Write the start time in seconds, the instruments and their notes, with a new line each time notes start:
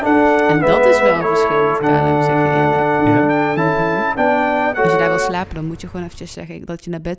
0.00 trombone D4, tuba D4, horn A4, trumpet F#5
0.60 tuba G#3, trombone B3, horn B4, trumpet E5
1.20 tuba A3, trombone E4, horn A4, trumpet C#5
1.80 tuba D3, trombone D4, trumpet F#5
2.98 tuba D4
3.29 trumpet G5
3.56 tuba C#4, trombone E4, trumpet A5
4.16 tuba B3, trombone D4, horn D5, trumpet G5
4.74 tuba A3, trombone F#4, horn C#5, trumpet F#5